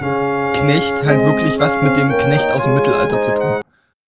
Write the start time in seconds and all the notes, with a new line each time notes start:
0.00 C#3 C#4 G#4 F5
0.53 C#4
1.04 G#3 C4 D#5
1.55 C#4 F5
1.81 C4
2.09 A#3 C#5 G5
2.34 D#4
2.57 G#3 F4 G#5
3.10 D#4 C5
3.39 F#5